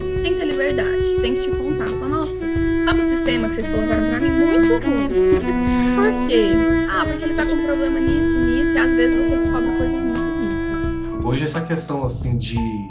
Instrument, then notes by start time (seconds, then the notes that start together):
viola
0.00 F#4
2.39 E4
3.62 D#4
4.20 E4
4.82 C#4
5.09 F#3
5.41 B3
6.31 E4
6.91 D#4
7.19 E4